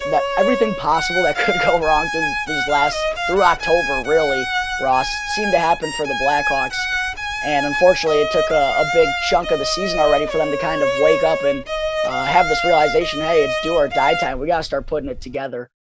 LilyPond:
\new Staff \with { instrumentName = "violin" } { \time 4/4 \tempo 4 = 134 cis''2 fis''4 f''4 | gis''4. fis''8 f''8 dis''8 f''8 fis''8 | gis''4 fis''2 gis''4~ | gis''4 ais''8 gis''4. fis''4 |
gis''2 dis''4 f''4~ | f''4 dis''2 cis''4~ | cis''2 dis''4 f''4~ | f''4 dis''2 f''4 | }